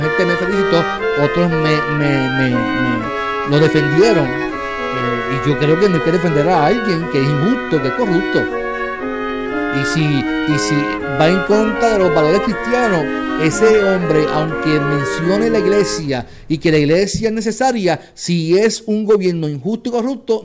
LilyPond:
<<
  \new Staff \with { instrumentName = "oboe" } { \time 4/4 \tempo 4 = 120 d''4 dis''4 f''8 dis''8 d''4 | g''4 fis''4 e''4 fis''4 | gis''8 fis''16 gis''16 e''2 dis''4~ | dis''8 e''8 fis''4 dis''4. e''8 |
fis''4 cis''4 dis''4 f''4 | fis''2 f''4 dis''8 fis''8 | f''8 dis''8 cis''4 dis''4 f''4 | dis''4 cis''2 c''4 | }
  \new Staff \with { instrumentName = "trumpet" } { \time 4/4 ais'2 c''4 ais'4~ | ais'4 c''4 cis''4 b'4~ | b'4 cis''2 b'4~ | b'4 cis''4 b'2~ |
b'4 cis''4 gis'2 | fis'8 ais'8 c''4 gis'4 ais'4 | c''4 ais'4 gis'8 fis'8 f'8 g'8 | gis'8 fis'8 f'4 ais'8 g'8 gis'4 | }
  \new Staff \with { instrumentName = "cello" } { \time 4/4 f'4 g'4 f'2 | dis'2 gis'4 fis'4 | e'8 fis'8 gis'4 fis'2 | gis'4 fis'2.~ |
fis'2. f'4 | dis'2 cis'2 | c'4 f'4 dis'4 gis8 ais8 | c'4 cis'4 dis'2 | }
  \new Staff \with { instrumentName = "tuba" } { \time 4/4 ais4 g4 a4 ais4 | dis'4 c'4 cis'4 dis'4 | e'8 dis'8 cis'8 b8 ais4 b4 | ais8 gis8 ais4 b4. cis'8 |
dis'4 ais4 c'4 d'4 | dis'4 gis4 cis'4 c'8 ais8 | a4 ais4 c'4 cis'4 | gis4 ais8 gis8 g8 dis8 gis4 | }
>>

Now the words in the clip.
gente me felicitó, otros me, me, me, lo defendieron Eh, y yo creo que no hay que defender a alguien que es injusto, que es corrupto. Y si, y si va en contra de los valores cristianos, ese hombre, aunque mencione la iglesia y que la iglesia es necesaria, si es un gobierno injusto y corrupto,